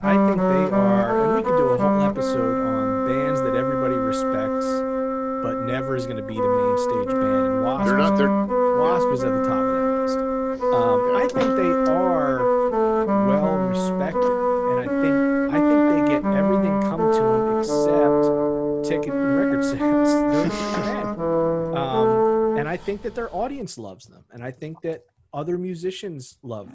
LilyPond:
\new Staff \with { instrumentName = "bassoon" } { \time 4/4 \tempo 4 = 85 g8 fis8 g8 a8 b8 g8 c'4~ | c'1~ | c'4 b4 c'4 g4 | b4 c'2 b4 |
c'4. b8 a8 g8 fis4 | b4 cis'4 d'4 g4 | a4 d2 cis'4 | d'4 gis4 e4 a4 | }